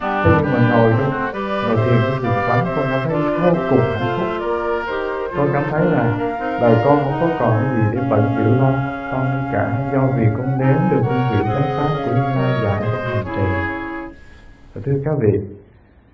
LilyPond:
<<
  \new Staff \with { instrumentName = "flute" } { \time 4/4 \tempo 4 = 136 g'8 a'8 b'4 c''4 d''4 | e''4 f''4 e''4 d''4 | e''4 f''8 e''8 d''4 c''4~ | c''4 ais'4 f''2 |
fis''4 gis''4 f''2~ | f''2.~ f''8 fis''8 | gis''4 fis''2 f''4 | dis''2 cis''2 | }
  \new Staff \with { instrumentName = "oboe" } { \time 4/4 d'4 g'4. fis'8 b'4 | c''4 d''4 c''4 a'8 b'8 | c''2 ais'2 | a'4 f'4 ais'2~ |
ais'4 gis'2.~ | gis'1~ | gis'4 cis''4 dis''4. cis''8~ | cis''4 c''4 gis'2 | }
  \new Staff \with { instrumentName = "clarinet" } { \time 4/4 b8 c'8 d'4 c'4 g'4~ | g'2. f'4 | g'4 f'2 g'4 | f'8 dis'8 d'4. dis'8 f'8 d'8 |
dis'2 cis'2~ | cis'1 | dis'4 ais'4 gis'2 | ais'4 gis'8 fis'8 e'2 | }
  \new Staff \with { instrumentName = "bassoon" } { \time 4/4 g2 a4 g4 | c'4 b4 c'4 d'4 | c'8 ais8 a4 ais4 dis4 | f4 ais,4 ais8 c'8 d'8 ais8 |
dis'4 c'4 cis'2 | cis2 cis'2 | c'4 ais4 c'4 cis'4 | fis4 gis4 cis2 | }
>>